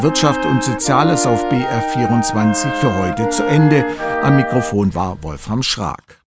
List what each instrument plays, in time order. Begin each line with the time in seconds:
0.00 bassoon C4, clarinet D#4, oboe C5, flute G#5
0.80 bassoon D4, clarinet F4, oboe A#4, flute F5
1.57 bassoon D#4, clarinet D#4, flute G5
2.37 bassoon G#3, oboe C5, flute F5
3.16 bassoon A#3, clarinet D4, oboe A#4
3.56 oboe G#4
3.94 bassoon D#3, clarinet A#3, oboe G4, flute D#5